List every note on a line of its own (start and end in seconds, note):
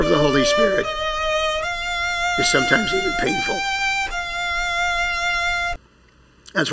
0.01 0.83 D5
0.83 1.62 D#5
1.62 3.25 F5
3.25 4.07 G5
4.10 5.75 F5